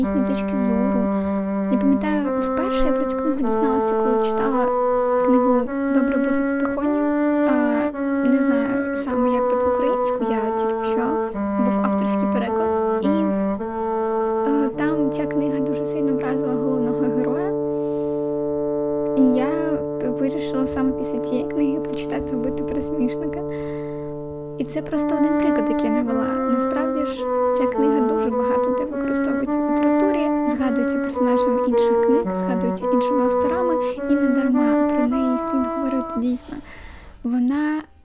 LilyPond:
\new Staff \with { instrumentName = "bassoon" } { \time 4/4 \tempo 4 = 53 g2 c'4 a4 | b4 cis'4 d'4 cis'4 | b4 a4 g4 a8 g8 | a4 d2.~ |
d1~ | d2 d'4 c'4 | b8 a8 b8 cis'8 d'4 cis'8 b8 | ais8 fis8 b4 cis'8 d'8 e'4 | }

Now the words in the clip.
їхні точки зору. Я пам'ятаю, вперше я про цю книгу дізналася, коли читала книгу Добре бути тихонію. Не знаю саме, як бути українською, я тільки що був авторський переклад. І е, там ця книга дуже сильно вразила головного героя. І я вирішила саме після цієї книги прочитати вбити пересмішника. І це просто один приклад, який я навела. Насправді ж, ця книга дуже багато де використовується в літературі, згадується персонажами інших книг, згадується іншими авторами, і не дарма про неї слід говорити дійсно. Вона